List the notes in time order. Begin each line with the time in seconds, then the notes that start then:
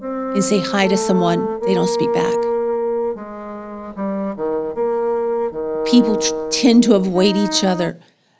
0.00 C4
0.80 A3
1.59 A#3
3.14 G#3
3.95 G3
4.36 D#3
4.74 A#3
5.51 D#3
7.13 D#4